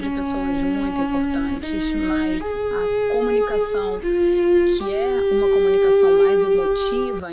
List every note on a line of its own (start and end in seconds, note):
0.00 1.60 C#4
1.62 2.40 D#4
2.40 4.00 G#4
4.02 4.80 F4
4.80 7.20 G4